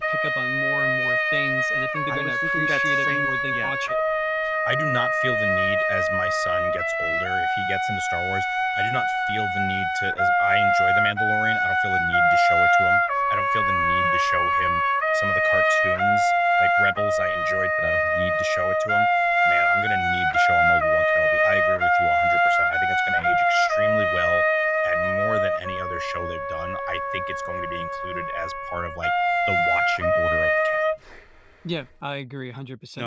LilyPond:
\new Staff \with { instrumentName = "trumpet" } { \time 4/4 \tempo 4 = 62 dis''2 cis''2 | dis''2. e''8 fis''8~ | fis''2~ fis''8 f''4 fis''8~ | fis''8 f''4 cis''2 dis''8~ |
dis''8 f''4 dis''2 f''8~ | f''8 fis''8 f''8 dis''4 f''4 fis''8 | f''8 dis''2 cis''4.~ | cis''2 f''4 dis''4 | }